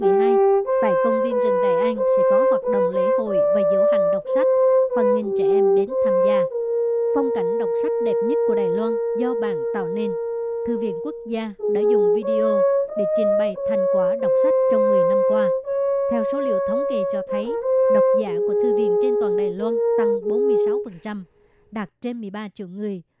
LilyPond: \new Staff \with { instrumentName = "horn" } { \time 4/4 \tempo 4 = 92 g'4 c''4 b'4 c''4 | b'8 c''8 d''4. c''4 b'8 | g'4 c''4 ais'2~ | ais'1~ |
ais'4.~ ais'16 gis'4 cis''4 dis''16~ | dis''8. cis''4 c''2~ c''16 | cis''2~ cis''8 c''16 ais'16 c''4 | gis'2 ais'4 gis'4 | }